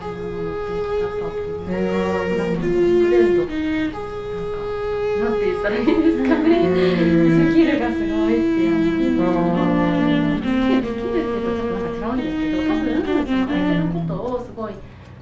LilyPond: \new Staff \with { instrumentName = "viola" } { \time 4/4 \tempo 4 = 138 gis'1 | ais'2 f'2 | dis'4 gis'2.~ | gis'2. fis'4 |
e'4. dis'8 e'2~ | e'2 d'2 | c'4 ais2. | dis'2 d'8 c'8 d'4 | }